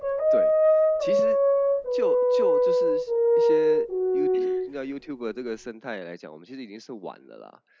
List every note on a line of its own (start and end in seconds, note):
0.00 0.19 C#5
0.19 1.00 D#5
1.00 1.81 C#5
1.84 3.07 B4
3.07 3.88 A#4
3.88 4.70 F#4